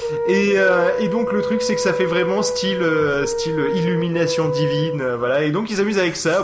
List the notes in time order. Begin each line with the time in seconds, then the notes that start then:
0.00 A#4
0.46 B4
3.19 A#4
4.11 B4